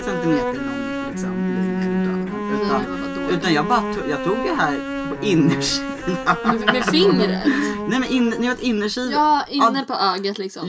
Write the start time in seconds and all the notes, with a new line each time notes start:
0.00 B3
0.55 C#4
1.12 F#3
2.29 G#3
2.84 C#4
3.41 G#3
3.98 C4
4.58 C#4
5.15 C#3
5.68 C#4
6.01 C4
6.26 A#3
6.55 G#3
6.84 F#3
7.40 G#3
7.96 A#3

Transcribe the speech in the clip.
centimeter lång liksom, linje runt ögonen. Utan, utan jag bara tog, jag tog det här på innersidan. Med, med fingret? Nej men in, ni vet innersidan. Ja, inne på ögat liksom.